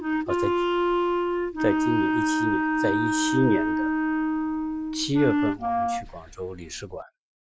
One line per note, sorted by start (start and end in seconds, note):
0.00 0.22 D#4
0.26 1.52 F4
1.52 5.08 D#4
5.12 5.56 D4
5.58 6.02 A#3